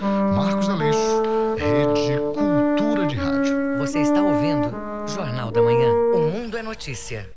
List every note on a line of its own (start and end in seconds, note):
0.00 0.77 G3
0.77 1.56 A3
1.58 2.34 D3
2.34 3.13 D4
3.15 3.92 C#4
3.92 4.70 D4
4.70 5.49 G#3
5.53 6.32 A#3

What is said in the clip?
Marcos Aleixo, Rede Cultura de Rádio. Você está ouvindo Jornal da Manhã. O Mundo é Notícia.